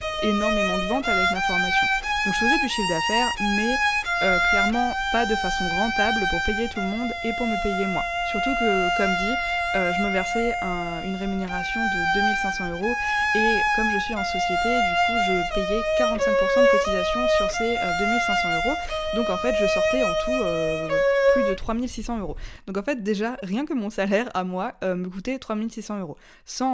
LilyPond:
\new Staff \with { instrumentName = "violin" } { \time 4/4 \tempo 4 = 89 dis''4. f''8 g''4 gis''4 | ais''4 gis''4 f''4 g''4~ | g''2 f''2~ | f''1~ |
f''4 g''2 gis''4~ | gis''4 f''2 dis''4 | cis''4 dis''4 f''2 | dis''2. cis''4 | }